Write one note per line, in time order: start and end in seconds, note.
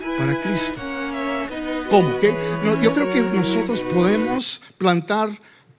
0.00 0.74 E4
0.00 0.39 E4
0.00 0.76 B4
0.00 0.73 G#5
0.39 0.76 D#4
0.74 1.47 A#3
0.74 1.50 C#4
0.74 1.49 C#5
0.74 1.12 F#5
1.12 1.48 E5
1.48 2.21 B3
1.48 1.85 D#4
1.48 2.94 B4
1.48 2.22 D#5
1.85 2.21 F#4
2.22 2.96 E3
2.22 2.60 G#4
2.22 3.68 C#5
2.61 2.97 C#4
2.94 3.68 F#3
2.94 3.32 F#4
2.94 3.67 A#4
3.32 3.69 E4
3.68 4.39 B2
3.68 4.39 D#4
3.68 4.39 F#4
3.68 4.39 B4